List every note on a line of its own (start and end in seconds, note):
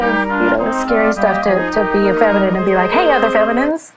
0.00 0.54 G3
0.00 0.27 D#4
0.00 0.26 G4
0.00 0.56 A#4
0.28 0.57 D4
0.28 0.57 F4
0.57 1.14 G#3
0.57 1.15 C4
0.57 0.86 D#4
0.57 0.85 C5
0.86 1.15 F4
0.86 1.15 D5
1.15 1.44 G3
1.15 1.55 A#3
1.15 1.44 G4
1.15 3.71 D#5
1.45 1.73 F3
1.45 1.72 G#4
1.55 2.55 D#4
1.72 2.00 D#3
1.72 2.00 G4
2.00 2.28 A#3
2.00 2.57 A#4
2.29 2.58 G3
2.57 2.89 G#3
2.57 3.71 G#4
2.57 3.71 C5
2.89 3.15 A#3
3.15 3.71 C4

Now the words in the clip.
of you know scary stuff to to be a feminine and be like, hey, other feminines,